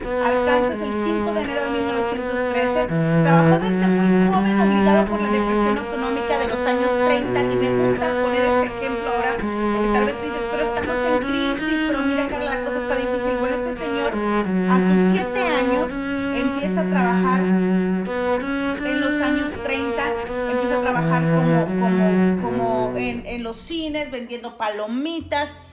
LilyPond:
\new Staff \with { instrumentName = "cello" } { \time 4/4 \tempo 4 = 83 b4 gis4 ais4 b4 | e4 fis4 g4 gis4 | ais4 b4 b,4 b4 | ais4 gis4 ais4 b8 cis'8 |
dis'8 cis'8 b2 ais8 gis8 | fis4 b4 cis'4 fis4~ | fis4 b8 cis'8 d'4 ais4 | b4 e4 fis4 b,4 | }